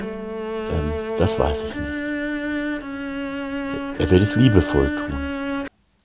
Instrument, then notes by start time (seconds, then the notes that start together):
cello
0.00 A3
1.73 D4
2.81 C#4
3.97 D4
5.09 C#4